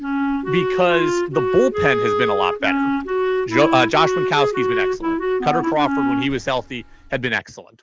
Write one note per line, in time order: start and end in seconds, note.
0.00 0.43 C#4
0.43 0.84 F#4
0.84 1.28 F4
1.31 1.71 F#4
1.71 2.57 G#4
2.60 3.03 C#4
3.04 3.47 F#4
3.47 3.90 E4
3.91 4.33 F#4
4.33 4.52 G#4
4.52 4.95 F#4
5.00 5.18 E4
5.18 5.40 F#4
5.40 5.62 B3
5.62 5.72 E4
5.75 5.84 D4
5.84 6.27 C#4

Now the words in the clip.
Because the bullpen has been a lot better. Jo- uh, Josh Winckowski's been excellent. Kutter Crawford, when he was healthy, had been excellent.